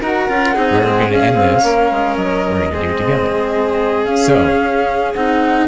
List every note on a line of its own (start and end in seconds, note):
0.00 0.28 D#4
0.00 0.29 F#4
0.00 0.53 A#4
0.00 1.11 F#5
0.29 0.56 C#4
0.29 0.56 F4
0.53 0.83 C4
0.53 0.83 D#4
0.53 1.62 G#4
0.83 1.09 G#3
0.83 1.08 C4
1.08 2.70 C#4
1.08 1.34 C#4
1.08 2.16 F5
1.34 1.61 C4
1.63 1.90 A#3
1.63 2.71 A#4
1.91 2.16 G#3
2.16 2.70 F#3
2.16 4.04 D#5
2.71 4.06 G#3
2.71 4.06 C4
2.71 5.67 G#4
4.04 5.14 C#4
4.04 5.12 F5
5.13 5.67 C4
5.13 5.67 D#4
5.13 5.67 F#5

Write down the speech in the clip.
way we're going to end this, we're going to do it together. So,